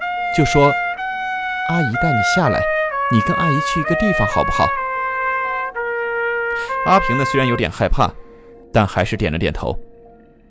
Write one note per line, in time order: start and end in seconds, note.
0.00 0.95 F5
0.97 1.92 F#5
1.93 2.41 F5
2.43 2.90 D#5
2.90 3.84 C#5
3.84 4.31 D#5
4.31 4.76 C#5
4.76 5.71 C5
5.75 6.68 A#4
6.68 7.64 C5